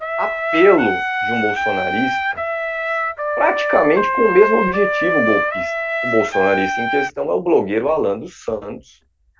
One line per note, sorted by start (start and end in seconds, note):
0.00 0.78 E5
0.78 1.55 F#5
1.55 2.34 G5
2.36 3.15 E5
3.17 3.95 D5
3.95 4.73 C5
4.73 5.51 D5
5.51 6.30 E5
6.32 7.10 G5